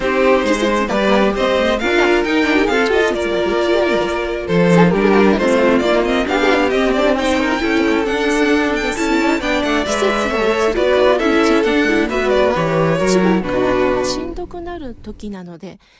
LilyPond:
<<
  \new Staff \with { instrumentName = "violin" } { \time 4/4 \tempo 4 = 134 c''2 d''4 dis''4 | f''4 g''4 f''8 dis''8 d''4~ | d''2 c''4 ais'4 | c''4 d''8 dis''8 f''4 dis''8 d''8 |
g''2 fis''4. g''8 | a''4 g''8 fis''8 e''2 | d''4 e''4 fis''4 e''8 d''8 | cis''2 b'2 | }
  \new Staff \with { instrumentName = "violin" } { \time 4/4 g'4 c''4 b'4 c''4 | ais'2 a'4 ais'4~ | ais'2 a'4 g'4 | f'2 g'2 |
c''8 ais'8 a'2.~ | a'4 d''2 cis''4 | b'4 a'2 b'4~ | b'4 ais'4 fis'2 | }
  \new Staff \with { instrumentName = "viola" } { \time 4/4 dis'2 g'2 | f'4 dis'8 d'8 c'8 f'4.~ | f'2~ f'8 dis'8 d'4 | c'4 ais8 c'8 d'4 c'8 d'8 |
dis'4 e'4 d'2 | e'4 d'4 b'4 a'4 | fis'4 e'4 d'8 e'8 fis'4 | g'4 fis'8 e'8 d'2 | }
  \new Staff \with { instrumentName = "cello" } { \time 4/4 c'4 gis4 g4 c'4 | d'4 dis'4 f'4 ais4~ | ais2 f4 g4 | a4 ais4 b4 c'4~ |
c'4 cis'4 d'2 | cis'4 b8 a8 gis4 a4 | b4 cis'4 d'4 b4 | e4 fis4 b,2 | }
>>